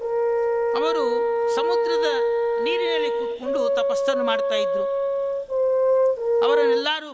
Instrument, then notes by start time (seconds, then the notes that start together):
horn
0.00 A#4
3.43 C#5
5.48 C5
6.16 A#4